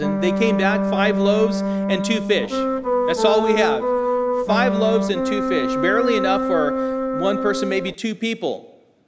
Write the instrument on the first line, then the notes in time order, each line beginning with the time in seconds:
bassoon
0.00 G3
2.48 C4
2.82 B3
3.15 A3
3.79 B3
4.46 G3
5.11 C4